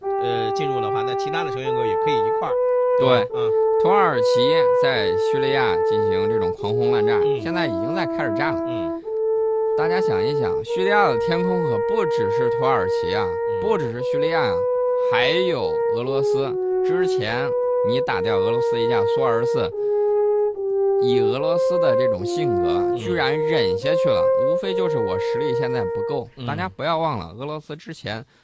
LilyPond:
\new Staff \with { instrumentName = "horn" } { \time 4/4 \tempo 4 = 73 g'2 a'4 b'4 | a'4 b'4 a'2 | gis'4 e'2 a'4~ | a'4 ais'2.~ |
ais'4 b'2 ais'8 gis'8 | fis'4 b'4 ais'2 | gis'4 g'4 c''4 f'4 | ais'4 c''4 ais'2 | }